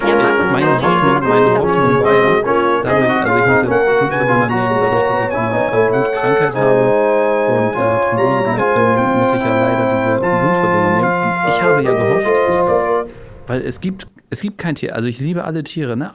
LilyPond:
<<
  \new Staff \with { instrumentName = "trumpet" } { \time 4/4 \tempo 4 = 147 ais'4. c''8 cis''4 c''4 | cis''4 dis''4 cis''4 dis''4 | f''4 fis''4 gis''4 ais''4~ | ais''4 gis''4. fis''4. |
gis''1 | ais''4 gis''4 g''2~ | g''4 a''2 f''4~ | f''4 dis''2 d''4 | }
  \new Staff \with { instrumentName = "horn" } { \time 4/4 f'4 fis'4 gis'8 ais'8 gis'4~ | gis'4. fis'8 f'4 dis'4 | gis'4 ais'4 b'4 cis''4~ | cis''1 |
c''2. cis''4~ | cis''4 c''2.~ | c''1 | d''8 c''8 ais'4 c''4. ais'8 | }
  \new Staff \with { instrumentName = "trombone" } { \time 4/4 cis'4. dis'8 f'4 dis'4 | cis'4 c'4 cis'4 gis'8 fis'8 | f'8 dis'8 cis'8 fis'4 f'8 fis'4~ | fis'4 e'8 dis'8 e'4 a'4 |
dis'2. f'4~ | f'8. e'16 f'2 e'4~ | e'4 f'2.~ | f'4 g'4 f'2 | }
  \new Staff \with { instrumentName = "tuba" } { \time 4/4 ais8 gis8 fis4 f8 fis8 gis8 fis8 | f8 cis8 gis4 ais4 c'4 | cis'8 c'8 ais4 cis4 fis8 gis8 | ais8 b8 cis'8 b8 a2 |
gis2. cis'4 | g4 gis8 ais8 c'2~ | c'4 f2. | ais8 a8 g4 a8 f8 ais4 | }
>>